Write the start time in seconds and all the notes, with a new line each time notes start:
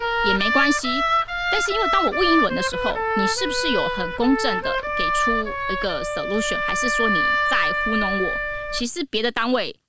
0.00 A#4
0.39 D5
0.83 E5
1.27 F5
1.69 E5
2.11 D5
2.49 C5
2.72 B4
2.94 A4
3.36 B4
4.20 A4
4.62 C5
4.82 D5
5.44 C#5
5.88 D5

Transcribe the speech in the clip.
也没关系。但是因为当我问一轮的时候，你是不是有很公正的给出一个 solution，还是说你在糊弄我？其实别的单位。